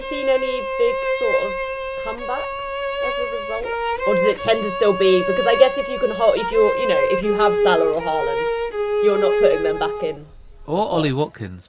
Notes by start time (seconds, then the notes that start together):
0.00 C5
2.18 C#5
3.63 A#4
3.98 C5
4.37 C#5
6.35 A#4
6.52 C5
7.22 G#4
7.98 A#4
8.70 G#4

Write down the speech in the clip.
seen any big sort of comebacks as a result, or does it tend to still be because I guess if you can hold, if you're, you know, if you have Salah or Haaland, you're not putting them back in. Or Ollie Watkins,